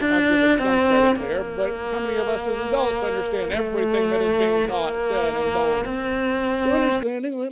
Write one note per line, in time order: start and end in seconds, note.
0.00 0.58 D4
0.58 1.16 C4
1.16 3.51 A#3
3.53 4.68 A3
4.68 5.84 A#3
5.84 7.02 C4